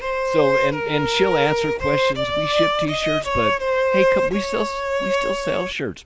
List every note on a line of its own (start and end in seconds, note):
0.00 0.71 C5
0.71 1.79 A#4
1.79 2.14 C5
2.15 2.86 D5
2.88 3.23 D#5
3.24 3.59 C#5
3.59 4.31 C5
4.32 5.72 C#5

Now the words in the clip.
so, and and she'll answer questions. We ship T-shirts, but hey, come, we still we still sell shirts.